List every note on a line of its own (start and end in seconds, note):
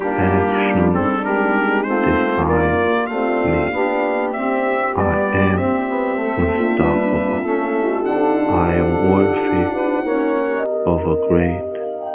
0.00 1.86 G3
0.00 0.92 A#3
0.00 1.24 D4
0.00 0.92 G4
0.92 1.22 C4
0.92 1.24 A4
1.22 1.84 D4
1.22 1.85 G4
1.22 1.82 A#4
1.82 2.46 A3
1.82 2.47 C4
1.82 3.71 F4
1.82 2.44 C5
2.46 3.07 A#3
2.46 3.09 A#3
2.46 3.06 D5
3.06 3.70 A3
3.06 3.72 C4
3.06 4.30 F5
3.71 4.33 B3
3.71 4.34 D4
3.71 6.19 G4
4.32 4.91 C4
4.32 4.95 C4
4.32 4.94 E5
4.91 5.55 G3
4.91 5.53 B3
4.97 5.57 D5
5.55 5.86 C4
5.55 6.80 C4
5.55 8.04 E5
5.89 6.15 B3
6.15 6.77 A3
6.15 6.79 A4
6.79 7.43 G3
6.79 7.42 D4
6.79 7.40 B4
7.40 8.03 A3
7.40 8.03 C#4
7.40 9.72 A4
8.03 9.42 D3
8.03 10.04 D4
8.03 10.66 F#5
9.42 10.04 D4
9.72 10.03 B4
10.04 10.66 A#3
10.04 10.66 C#4
10.04 10.66 C#5